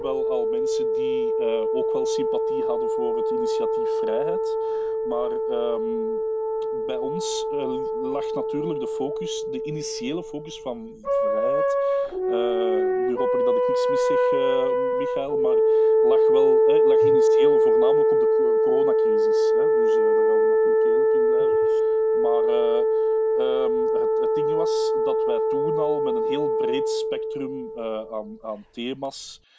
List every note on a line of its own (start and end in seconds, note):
0.00 11.03 A4
11.03 12.09 C#5
12.11 13.15 F#4
13.15 15.26 B4
15.28 28.44 A4